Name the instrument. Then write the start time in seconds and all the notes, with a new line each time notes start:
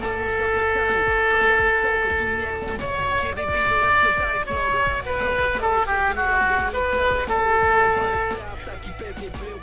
oboe
0.00 A4
2.79 C#5
3.36 D5
4.46 C#5
5.05 B4
5.61 A4
5.86 G4
6.15 F#4
6.73 B4
7.28 A4